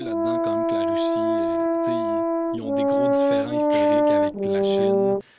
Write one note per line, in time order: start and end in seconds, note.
0.00 2.61 E4
2.61 3.45 C#4
3.45 4.32 D4
4.34 5.21 G3